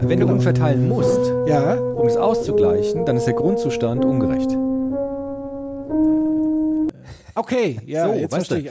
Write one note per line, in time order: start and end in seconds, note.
0.00 0.98 B2
0.98 1.95 B3
1.95 2.45 A#3
2.47 2.95 G#3
2.95 3.93 A#3
3.96 4.90 C4
4.90 5.88 C#4
5.89 6.88 D#4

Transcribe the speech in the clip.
wenn Genau. du umverteilen musst, Ja, um das auszugleichen, dann ist der Grundzustand ungerecht. Okay, ja, So, jetzt verstehe ich.